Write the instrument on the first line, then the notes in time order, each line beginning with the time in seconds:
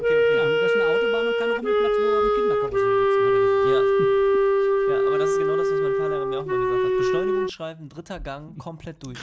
clarinet
0.00 A#4
1.62 G#4
2.71 G4
6.45 F#4